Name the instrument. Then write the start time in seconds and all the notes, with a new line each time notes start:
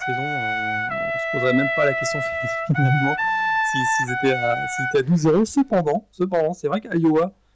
trumpet
0.00 F#5
0.90 E5
2.74 F#5
3.17 A5
4.07 F#5